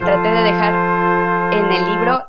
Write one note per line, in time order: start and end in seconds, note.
0.00 2.15 F3
0.00 2.16 F4
0.00 2.16 A4
0.00 2.16 C5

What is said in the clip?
traté de dejar en el libro